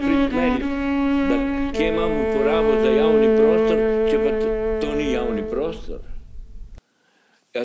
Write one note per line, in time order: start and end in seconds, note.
0.00 0.29 C#4
0.30 0.59 B3
0.60 1.73 C#4
1.73 5.77 A3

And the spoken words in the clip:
priti k meni, da kje imam uporabo za javni prostor, če pa to ni javni prostor. A